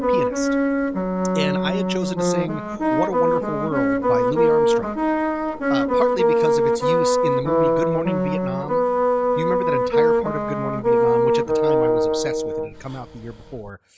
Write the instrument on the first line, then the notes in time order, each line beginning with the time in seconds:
bassoon
0.00 B3
0.30 C#4
0.94 F#3
2.15 F3
2.46 G#3
2.79 D#4
3.11 B3
3.40 G#3
3.69 C#4
4.01 B3
4.34 A#3
4.81 G#3
4.95 D#4
5.60 C#4
5.87 B3
6.17 A#3
6.79 B3
7.44 E3
8.04 F#3
8.67 B3
9.91 A#3
10.22 G#3
10.82 A#3
11.46 D#3